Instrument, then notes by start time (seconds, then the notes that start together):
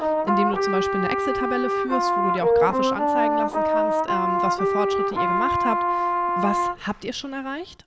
trombone
0.00 D#4
0.26 F4
0.55 G4
1.89 F4
2.41 A#3
2.71 C4
2.97 D4
3.53 D#4
4.07 F4
4.58 G4
5.15 F4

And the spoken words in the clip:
indem du zum Beispiel eine Excel-Tabelle führst, wo du dir auch grafisch anzeigen lassen kannst, ähm, was für Fortschritte ihr gemacht habt. Was habt ihr schon erreicht?